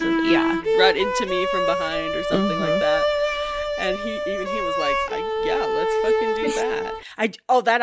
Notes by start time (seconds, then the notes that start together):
0.00 E4
0.64 A4
0.98 B4
1.27 C#5
1.90 D5
4.45 C#5
5.09 A4